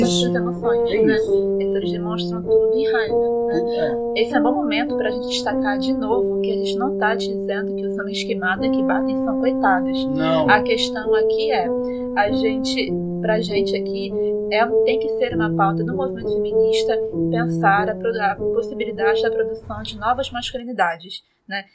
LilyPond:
\new Staff \with { instrumentName = "tuba" } { \time 4/4 \tempo 4 = 98 f4 ais8 a8 g4 f4 | a4 ais2 d'4 | b4 c'4 g2~ | g2 c'2~ |
c'4 b4 a4 b4 | c'4 f4 g4 gis4 | a4 e4 fis8 gis8 a4 | e4 fis4 gis4 a4 | }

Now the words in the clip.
com as suas emoções. É né? isso. Então eles demonstram tudo em raiva. Né? É. Esse é um bom momento para a gente destacar de novo que a gente não está dizendo que os homens que matam e que batem são coitados. Não. A questão aqui é, a gente, pra gente aqui, é, tem que ser uma pauta do movimento feminista pensar a, a possibilidade da produção de novas masculinidades né?